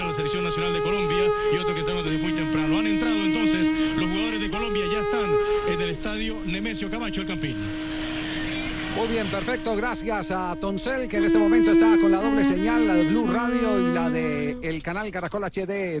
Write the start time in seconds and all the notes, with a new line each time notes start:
0.00 G#4
2.05 D#4
4.52 G#4
5.90 D#4
11.15 E4
12.20 C#4
12.55 D#4
13.23 B3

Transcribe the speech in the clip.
a la Selección Nacional de Colombia y otros que entraron desde muy temprano. Han entrado entonces, los jugadores de Colombia ya están en el estadio Nemesio Camacho del Campín. Muy bien, perfecto. Gracias a Toncel, que en este momento está con la doble señal, la de Blue Radio y la de el canal Caracol HD